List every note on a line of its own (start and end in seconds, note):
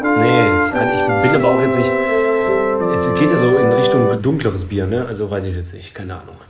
0.00 0.70 D4
0.00 0.69 F4
0.00 0.71 A4
0.00 0.73 F5
0.69 1.40 B3
0.69 1.39 D4
0.69 2.10 G4
0.69 1.08 G5
1.08 1.39 F5
1.39 3.49 C4
1.39 1.72 C4
1.39 2.79 E5
1.72 2.07 B3
2.07 2.42 A3
2.07 3.50 A4
2.46 2.79 G3
2.79 3.49 F3
2.79 4.19 D5
3.49 4.19 G3
3.49 4.19 B3
3.49 4.20 G4